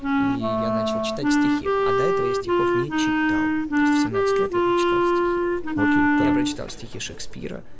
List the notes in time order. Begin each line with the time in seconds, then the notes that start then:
0.00 C#4
0.39 A3
1.19 D4
1.62 G4
2.44 F4
2.87 D#4
3.68 D4
4.10 G4
4.49 F4
5.63 D#4
5.74 D4